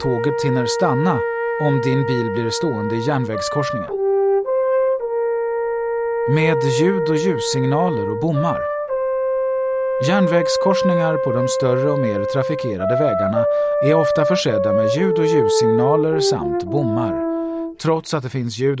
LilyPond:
\new Staff \with { instrumentName = "horn" } { \time 4/4 \tempo 4 = 108 ais'1~ | ais'2 d''4 g'4 | c''4 ais'2.~ | ais'2. d''4 |
c''1~ | c''2. e''4 | d''2 cis''4 a'4~ | a'4 g'8 f'8 e'2 | }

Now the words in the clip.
tåget hinner stanna om din bil blir stående i järnvägskorsningen. Med ljud och ljussignaler och bommar. Järnvägskorsningar på de större och mer trafikerade vägarna är ofta försedda med ljud och ljussignaler samt bommar. Trots att det finns ljud